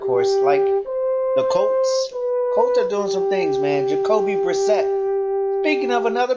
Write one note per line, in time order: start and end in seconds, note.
0.00 0.83 G4
0.85 2.10 C5
2.11 2.92 B4
2.92 6.25 G4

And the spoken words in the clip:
horse. Like the Colts. Colts are doing some things, man. Jacoby Brissett. Speaking of another